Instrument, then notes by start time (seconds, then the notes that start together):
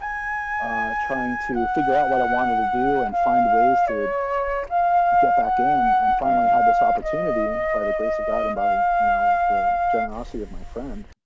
flute
0.00 G#5
1.54 F#5
3.11 F5
3.87 C#5
4.69 F5
5.43 F#5
6.21 F5
7.01 D#5
8.55 F5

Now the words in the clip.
uh, trying to figure out what I wanted to do and find ways to get back in. And finally Mhm. had this opportunity by the grace of God and by, you know, the generosity of my friend.